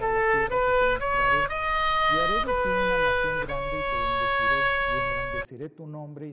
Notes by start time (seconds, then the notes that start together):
0.00 A4
0.50 B4
0.99 C#5
1.48 D#5
2.46 B4
3.48 C#5